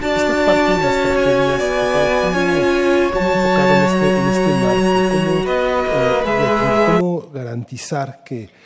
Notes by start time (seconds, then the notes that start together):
0.00 D4 F#4 D5 A5
0.81 C#4 C#5
1.16 G#5
1.58 B3 D5
2.32 C#4 F4 C#5
3.12 F#3 F#4 A5
3.90 A#5
5.43 B3 B4 D#5
5.87 A#3
6.23 G#3 G#4 E5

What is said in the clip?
Esta parte de las tragedias, Jacobo, ¿cómo, cómo enfocaron este, en este marco? ¿Cómo, eh, retribu- ¿Cómo garantizar que